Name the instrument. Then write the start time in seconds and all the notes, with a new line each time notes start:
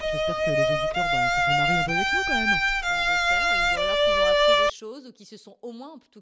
violin
0.00 D#5
0.93 F5
1.88 G5
2.82 F5
3.76 D5